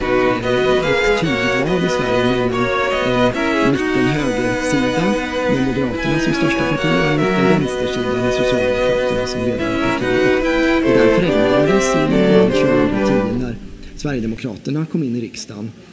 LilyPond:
<<
  \new Staff \with { instrumentName = "violin" } { \time 4/4 \tempo 4 = 144 b'4 dis''4 f''4 fis''4 | dis''2 cis''4 dis''4 | e''4 fis''2.~ | fis''2~ fis''16 gis''4.~ gis''16~ |
gis''16 fis''4 e''4 dis''4.~ dis''16~ | dis''2. e''4 | fis''4 g''4 c''4 d''4 | e''4 d''4 c''4 b'4 | }
  \new Staff \with { instrumentName = "violin" } { \time 4/4 fis'4 b'2 cis''4 | b'2 cis''4. b'8 | ais'8 gis'8 fis'4 b'2~ | b'2.~ b'16 cis''8.~ |
cis''4~ cis''16 ais'4 b'4.~ b'16~ | b'2.~ b'8 ais'8 | b'2 a'4 g'4~ | g'4 a'4 g'8 fis'8 g'4 | }
  \new Staff \with { instrumentName = "viola" } { \time 4/4 dis'4 fis'4 gis'4 fis'4~ | fis'1 | e'4 dis'2.~ | dis'2~ dis'16 e'4.~ e'16~ |
e'16 fis'2.~ fis'8.~ | fis'2. e'4 | fis'4 e'2 d'4 | c'4. a8 d'2 | }
  \new Staff \with { instrumentName = "cello" } { \time 4/4 b,4 b4 ais8 gis8 ais4 | b2 ais4 b4 | cis'4 dis'4 b2~ | b2~ b16 e'8 dis'8 cis'8 b16~ |
b16 ais4 fis4 b4.~ b16~ | b2. cis'4 | dis'4 e'4 a4 b4 | c'4 fis4 d4 g4 | }
>>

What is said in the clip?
eh, et tydelig valg i Sverige mellom en mitten-högersida med Moderaterna som største parti og en mitten-vänstersida med Socialdemokraterna som ledende parti. Och det där förändrades i valet 2010 när Sverigedemokraterna kom inn i riksdagen.